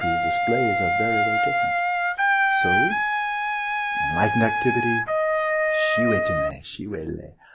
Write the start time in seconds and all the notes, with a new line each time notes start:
0.00 F5
2.17 G5
2.89 G#5
5.07 D#5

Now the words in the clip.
these displays are very, very different. So, enlightened activity, shiwejinle, shiwele,